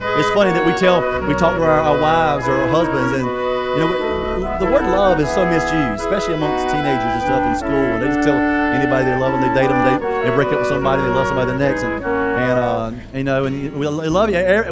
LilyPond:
<<
  \new Staff \with { instrumentName = "flute" } { \time 4/4 \tempo 4 = 150 dis''4 fis''4 dis''4 cis''4 | dis''2 b'4 cis''4 | dis''2. e''4 | fis''4 e''2. |
fis''4 g''2 e''4 | fis''2~ fis''8 g''8 a''4 | g''4 fis''8 e''8 d''4 cis''4~ | cis''4 b'4 cis''4 dis''4 | }
  \new Staff \with { instrumentName = "oboe" } { \time 4/4 b'4 cis''4. b'8 ais'4 | b'2 gis'4 ais'4 | b'2.~ b'8 a'16 gis'16 | a'8 fis'8 gis'2 b'4~ |
b'2. a'4~ | a'1 | d''4 cis''4 b'4 ais'4~ | ais'4 gis'4 fis'2 | }
  \new Staff \with { instrumentName = "clarinet" } { \time 4/4 gis'4 fis'2.~ | fis'2 e'2 | fis'2. b8 e'8~ | e'8 dis'8 b2 gis'4 |
fis'4 e'4 d'4 e'4 | d'2. e'4 | d'4 fis'2.~ | fis'4 dis'8 e'8 cis'4 b4 | }
  \new Staff \with { instrumentName = "bassoon" } { \time 4/4 gis4 ais4 b4 fis4 | b2 e'4 dis'8 cis'8 | b2 a4 gis8 e8 | b8 b,8 e2 e'4 |
dis'4 e'4 b4 cis'4 | d'2. cis'4 | b4 ais4 b4 fis4~ | fis4 gis4 ais4 b4 | }
>>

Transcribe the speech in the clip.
It's funny that we tell, we talk to our, our wives or our husbands, and you know, the word love is so misused, especially amongst teenagers and stuff in school. And they just tell anybody they love them, they date them, they, they break up with somebody, and they love somebody the next. And, and uh, you know, and we love you.